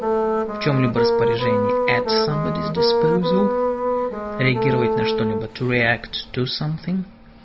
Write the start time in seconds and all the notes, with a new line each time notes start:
0.00 A3
0.47 G#3
0.94 A#3
1.38 B3
2.04 A3
2.28 G#3
2.74 A#3
3.20 B3
4.10 G#3
4.53 A3